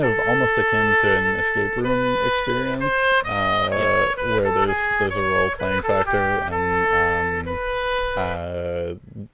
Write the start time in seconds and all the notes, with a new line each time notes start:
0.01 A4
1.83 B4
2.79 C5
3.24 D#5
3.70 C#5
4.16 B4
4.44 A4
4.67 G#4
5.09 C#5
5.59 B4
5.83 A4
6.05 G4
6.50 A4
7.46 B4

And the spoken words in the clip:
of almost akin to an escape room experience, uh, yep. where there's there's a role playing factor, and um, uh,